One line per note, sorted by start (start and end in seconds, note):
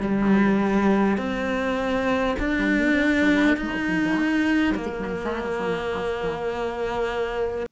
0.00 1.17 G3
1.17 2.35 C4
2.39 3.56 D4
3.56 4.74 D#4
4.74 7.66 A#3